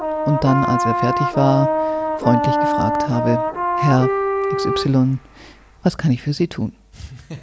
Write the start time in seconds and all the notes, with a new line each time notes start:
0.00 D#4
0.45 F4
1.33 D#4
2.23 D4
3.09 D#4
3.54 F4
4.00 G4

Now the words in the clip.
und dann, als er fertig war, freundlich gefragt habe, Herr XY, was kann ich für Sie tun?